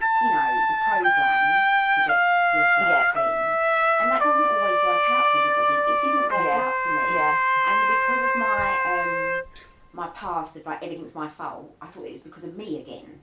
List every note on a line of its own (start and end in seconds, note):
0.00 1.03 A5
1.03 2.08 G5
2.08 3.13 F5
3.14 4.20 E5
4.20 6.30 D5
6.30 9.46 C5